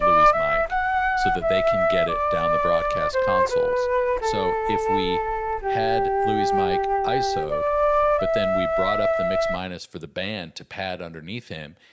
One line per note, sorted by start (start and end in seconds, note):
0.00 0.32 D5
0.32 0.67 E5
0.68 1.38 F#5
1.41 2.07 E5
2.07 3.11 D5
3.13 3.48 C5
3.49 4.19 B4
4.21 5.60 A4
5.61 7.50 G4
7.50 8.18 D5
8.18 9.57 E5